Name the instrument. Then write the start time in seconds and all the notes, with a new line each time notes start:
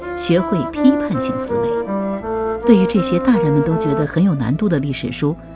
bassoon
0.00 F4
0.35 E4
0.74 D4
1.12 C4
1.47 A#3
1.86 G3
2.21 A3
2.61 A#3
2.94 C4
3.32 A#3
3.68 A3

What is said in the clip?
学会批判性思维。对于这些大人们都觉得很有难度的历史书，